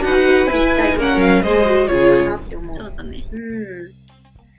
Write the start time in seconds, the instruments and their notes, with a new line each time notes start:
0.00 cello D#4, viola F#4, violin B4 F#5
0.46 cello E4, viola E4, violin G#5
0.76 viola D#4
0.96 cello A#3, viola C#4, violin A#4 F#5
1.16 cello F#3, violin F5
1.42 cello G#3, viola G#4, violin C5 D#5
1.65 viola F#4
1.87 cello C#3, viola F4, violin G#4 C#5